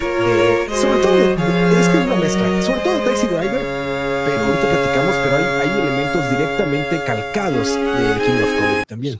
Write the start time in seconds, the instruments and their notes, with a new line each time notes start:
0.00 cello A#3, viola F4, violin A#4 C#5
0.66 cello G#3, viola F#4, violin C5 D#5
1.02 cello F#3
1.36 cello F3, viola G#4, violin C#5 F5
2.04 cello F#3, viola A#4, violin D#5
2.73 cello G#3, viola G#4, violin C5
3.41 cello C#3, violin C#5 F5
7.47 cello C#4, viola C#4, violin G#4
7.85 violin F#5
8.16 cello C4, viola D#4, violin G#5